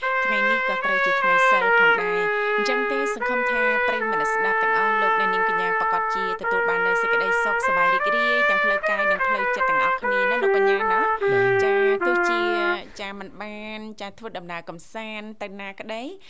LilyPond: \new Staff \with { instrumentName = "trumpet" } { \time 4/4 \tempo 4 = 150 c''2 cis''4 c''4 | ais'4 gis'2. | b'2 a'2~ | a'1 |
ais'2. c''4 | d''2 dis''8 d''8 c''8 b'8 | c''4 b'4 g'4 a'4 | g'2 f'2 | }